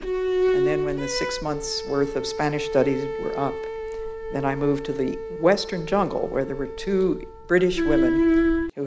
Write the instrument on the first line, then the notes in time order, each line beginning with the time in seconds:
viola
0.02 F#4
0.97 B4
1.44 A4
7.76 E4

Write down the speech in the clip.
And then, when the six months worth of Spanish studies were up, then I moved to the western jungle where there were two British women who